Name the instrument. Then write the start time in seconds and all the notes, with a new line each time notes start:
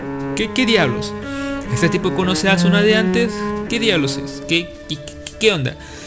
cello
0.00 C#3
0.40 G#3
1.22 C#4
1.65 G#3
2.02 C#3
2.25 D#3
2.46 F3
2.87 F#3
3.25 G#3
3.68 C#3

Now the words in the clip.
¿Qué, qué diablos? ¿Este tipo conoce a Asuna de antes? ¿Qué diablos es? ¿Qué, qué, qué- onda?